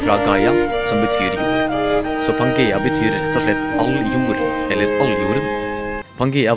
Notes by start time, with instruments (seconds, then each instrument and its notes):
0.00 viola D4, tuba D4, violin A#4, flute F5
0.39 viola F4
0.68 tuba A#3, viola A#4, violin D5
1.36 tuba D#4, violin D#5, flute G5
1.68 viola G#4, violin D5, flute F5
2.02 viola A#4, violin D#5, flute G5
2.70 tuba D#3, viola D#4, violin A#4
3.33 tuba D#4
3.70 tuba D4
4.02 tuba C4, violin C5
4.37 tuba A#3
4.69 tuba G#3, flute G#5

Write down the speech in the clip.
fra Gaia, som betyr jord. Så Pangea betyr rett og slett all jord, eller alljorden. Pangea